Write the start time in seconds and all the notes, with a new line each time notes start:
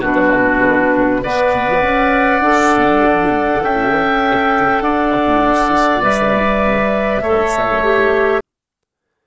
0.00 B2 D4 F#4 B4
1.22 B3 B4 D5 F#5
1.82 C#4
2.40 D4 A4
3.63 C#4 E5 G5
4.81 D4 D5 F#5
6.01 G3 B4 E5
7.21 A3 A4 C#5
7.83 G4